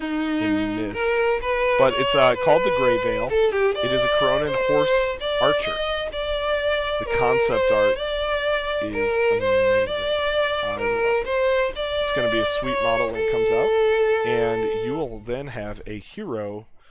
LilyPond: \new Staff \with { instrumentName = "violin" } { \time 4/4 \tempo 4 = 128 dis'2 ais'4 b'4 | cis''4 b'2 a'8 g'8 | d''4. c''4. d''4 | dis''4 d''2 ais'4 |
c''4 d''2 ais'4 | c''4 d''2 ais'4 | c''4 d''2 cis''4 | a'1 | }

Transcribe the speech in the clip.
in mist. But it's uh, called the Gray Veil. It is a Coronin horse archer. The concept art is amazing. I love it. It's going to be a sweet model when it comes out and you will then have a hero